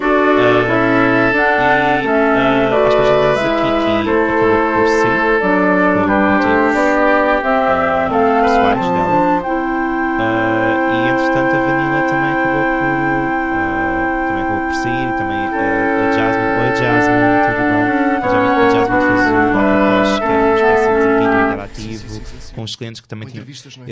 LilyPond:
<<
  \new Staff \with { instrumentName = "flute" } { \time 4/4 \tempo 4 = 89 d''4 e''4 fis''4 e''4 | d''4 e''4 c''2 | d''4 b'8 c''8 d''4 e''4 | f''4 a''4 g''2~ |
g''1~ | g''1~ | g''4 fis''8 g''8 fis''2~ | fis''4 e''2. | }
  \new Staff \with { instrumentName = "oboe" } { \time 4/4 a'1 | b'2 a'2~ | a'4 g'2. | a'8 b'8 c''2.~ |
c''1~ | c''2. a'4~ | a'2. cis''4 | fis'4 b'4 a'4. g'8 | }
  \new Staff \with { instrumentName = "clarinet" } { \time 4/4 fis'4 e'4 d'4 cis'4 | fis'4 e'2. | d'2. c'4~ | c'4. d'8 e'2~ |
e'1~ | e'1~ | e'4 d'2 cis'4 | d'2 cis'8 b8 cis'4 | }
  \new Staff \with { instrumentName = "bassoon" } { \time 4/4 d'4 cis'4 d'4 a4~ | a4 gis4 a2 | fis4 g8 a8 b4 c'4 | a4 f4 c'2~ |
c'1~ | c'2. cis'4~ | cis'4 d'4. cis'8 b8 ais8 | b8 a8 g4 a2 | }
>>